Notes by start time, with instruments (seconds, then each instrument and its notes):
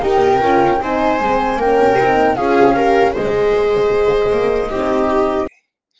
0.00 double bass D#4, horn G4, viola A#4
0.07 flute G5
0.41 double bass C#4, horn F4
0.81 double bass C4, horn D#4, viola C5, flute G#5
1.20 double bass G#3, horn C4
1.56 double bass A#3, horn C#4, viola A#4, flute G5
1.98 double bass C4, horn D#4
2.35 double bass C#4, horn F4, viola G#4, flute F5
2.75 horn G4, viola A#4
3.12 double bass G#3, horn G#4, viola C5, flute D#5
4.32 double bass A#3
4.70 double bass C4, horn D#4, viola G4